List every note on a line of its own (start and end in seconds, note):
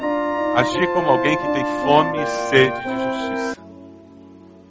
0.00 0.36 D4
0.00 2.83 F4
0.00 0.73 D5
0.00 0.71 A#5
0.36 0.71 D#4
0.73 1.04 F4
0.73 1.41 C5
0.73 2.15 A5
1.04 1.39 E4
1.41 1.79 D4
1.41 2.82 D5
1.81 2.13 C4
2.13 2.83 A#3
2.13 3.54 G5
2.84 3.54 C4
2.84 3.54 E4
2.84 3.19 C5
3.20 3.54 A#4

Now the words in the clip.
agir como alguém que tem fome e sede de justiça.